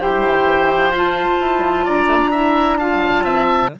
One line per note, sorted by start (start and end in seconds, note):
0.00 0.90 E4
0.00 0.93 G4
0.00 1.85 C5
0.00 0.92 G5
0.90 1.36 F4
0.90 2.33 F4
0.97 1.87 A5
1.40 1.86 E4
1.85 3.24 D4
1.85 2.31 D5
1.85 2.77 A#5
2.31 2.79 E4
2.31 2.77 E5
2.77 3.69 F4
2.77 3.24 F5
2.77 3.69 A5
3.24 3.69 C4
3.24 3.69 E5